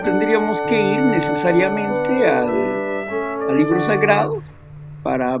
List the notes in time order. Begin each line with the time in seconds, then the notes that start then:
0.00 D4 A4 F#5
0.64 D3
1.26 D4
1.56 C#4
1.84 B3 B4
2.17 A3
2.46 G3 E5
3.09 A3 C#4 A4
3.39 D5
3.69 D3 F#4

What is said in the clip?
tendríamos que ir necesariamente al, libro sagrado para